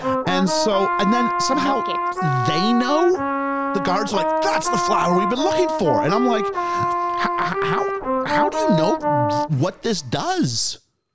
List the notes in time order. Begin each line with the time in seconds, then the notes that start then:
0.00 C4
0.26 C#4
0.46 D#4
0.72 F4
2.16 F#4
3.14 C#4
4.15 D#4
4.64 F4
5.36 D#4
5.83 D4
6.07 G4
6.54 F4
7.53 G4
8.03 C4
8.27 D4
8.52 D#4
9.01 D4